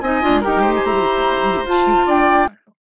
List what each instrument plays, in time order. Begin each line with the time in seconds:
0.00 bassoon C4, clarinet D#4, oboe D#5, flute G#5
0.21 bassoon D4, clarinet F4
0.41 bassoon D#4, clarinet G4, oboe A#4, flute G5
0.61 oboe C5
0.75 flute G#5
0.84 bassoon E4, flute A#5
1.65 bassoon F4, clarinet F4, flute A5
2.06 bassoon D4, oboe D5, flute G5